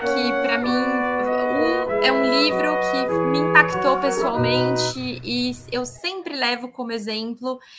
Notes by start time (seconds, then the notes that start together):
0.00 A#3 C#4 C#5 F#5
0.62 B3 F#4 B4 D5
1.25 D#5
1.55 A#3
1.87 G#3 E4 E5
2.48 F#3 F#4 D#5
3.07 E3 G#4 C#5
3.71 F#3 F#4
4.03 A#4
4.19 E4
4.32 B2 D#4 F#4 B4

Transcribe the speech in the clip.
Que para mim, um é um livro que me impactou pessoalmente e eu sempre levo como exemplo,